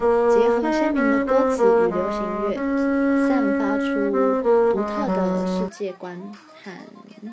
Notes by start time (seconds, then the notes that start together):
0.00 A#3
0.62 D#4
0.94 C#4
1.26 C4
1.57 A#3
1.89 G#3
2.54 C#4
4.12 C4
4.43 A#3
4.74 G#3
5.06 F#3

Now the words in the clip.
结合鲜明的歌词与流行乐，散发出独特的世界观和，